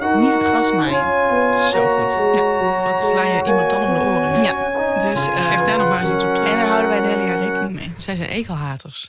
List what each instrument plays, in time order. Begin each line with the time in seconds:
0.00 tuba D#4, trombone F#4, horn A#4, trumpet F#5
0.84 tuba C#4, trombone F4, horn C#5, trumpet G#5
1.30 tuba B3
1.72 tuba A#3, trombone F#4, trumpet A#5
2.16 tuba G#3
2.59 tuba F#3
3.00 tuba G#3
3.45 tuba A#3, trumpet G#5
3.86 tuba B3
4.29 tuba C#4
4.77 trombone D#4
5.14 tuba C#3, trombone F4
5.56 horn B4
5.77 trumpet F#5
6.01 tuba F#3, trombone C#4, horn A#4